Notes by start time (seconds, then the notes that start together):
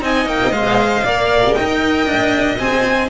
0.00 C4 D#4 D#5 G#5
0.25 A#3 G5
0.52 G#3 C5 F5
1.04 A#3 A#4 D5
1.53 D#4 D#5 G5
2.06 D4
2.58 C4 C5 G#5